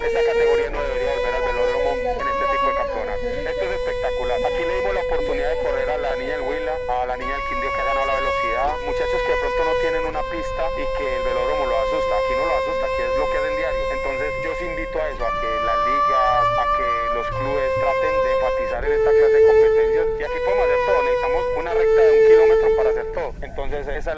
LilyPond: \new Staff \with { instrumentName = "viola" } { \time 4/4 \tempo 4 = 83 ais'4 b'2 cis''4 | b'1~ | b'2 cis''2 | b'2 c''2~ |
c''1~ | c''4 d''2. | c''2 a'2 | b'2 a'2 | }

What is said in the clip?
esta categoría no debería volver al velódromo en este tipo de campeonato. Esto es espectacular. Aquí le dimos la oportunidad de correr a la niña del Huila, a la niña del Quindío que ha ganado la velocidad, muchachos que de pronto no tienen una pista y que el velódromo lo asusta. Aquí no lo asusta, aquí es lo que hacen diario. Entonces yo sí invito a eso, a que las ligas, a que los clubes traten de enfatizar en esta clase de competencias y aquí podemos hacer todo. Necesitamos una recta de un kilómetro para hacer todo. Entonces esa es